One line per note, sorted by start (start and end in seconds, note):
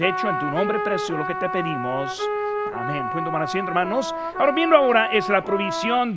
0.01 0.55 F#4
0.55 1.10 G#4
1.10 2.18 F#4
2.18 2.72 G#4
2.73 3.82 F#4
3.82 4.34 E4
4.34 5.43 F#4
5.47 5.99 E4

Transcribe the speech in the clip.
hecho. En tu nombre precioso lo que te pedimos. Amén. Pueden tomar asiento, hermanos. Ahora, viendo ahora es la provisión